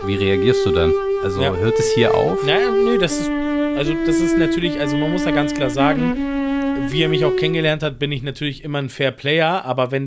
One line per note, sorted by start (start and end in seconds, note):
0.00 1.53 G4
1.53 2.28 A4
2.28 3.05 G4
3.08 3.84 D4
3.84 4.61 E4
4.61 5.77 D4
5.77 5.96 C#4
5.96 6.14 B3
6.14 6.90 C#4
6.90 7.67 F#4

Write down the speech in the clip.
Wie reagierst du dann? Also ja. hört es hier auf? Naja, nö, das ist, also das ist natürlich, also man muss ja ganz klar sagen, wie er mich auch kennengelernt hat, bin ich natürlich immer ein Fair Player, aber wenn